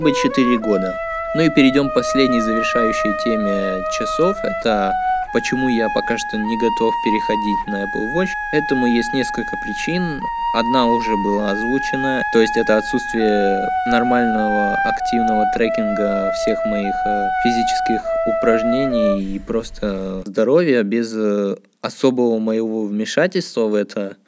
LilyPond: \new Staff \with { instrumentName = "flute" } { \time 4/4 \tempo 4 = 100 b'8 cis''8 e''2 dis''4~ | dis''2.~ dis''16 e''8 fis''16~ | fis''8. gis''2 ais''4~ ais''16~ | ais''8. gis''2.~ gis''16~ |
gis''4 ais''2 gis''4~ | gis''2 fis''2 | g''4 fis''4 e''2 | fis''2 e''4. d''8 | }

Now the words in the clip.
бы 4 года. Ну и перейдем к последней завершающей теме часов. Это почему я пока что не готов переходить на Apple Watch. Этому есть несколько причин. Одна уже была озвучена, то есть это отсутствие нормального активного трекинга всех моих э, физических упражнений и просто здоровья без э, особого моего вмешательства в это.